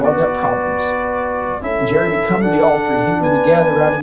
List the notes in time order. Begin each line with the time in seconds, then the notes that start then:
0.00 B3 F#4 B4 D5
1.61 C#4 E4 A4 E5
2.41 D4 F#5
3.20 B3 B4 G#5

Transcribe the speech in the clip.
all got problems. And Jerry would come to the altar and he, we would gather around him